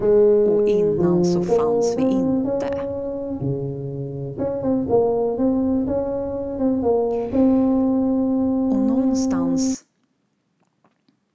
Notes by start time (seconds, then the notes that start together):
0.00 G#3
0.98 F3
1.48 A#3
1.96 C4
2.44 C#4
3.40 C#3
4.38 C#4
4.62 C4
4.89 A#3
5.37 C4
5.86 C#4
6.58 C4
6.82 A#3
7.32 C4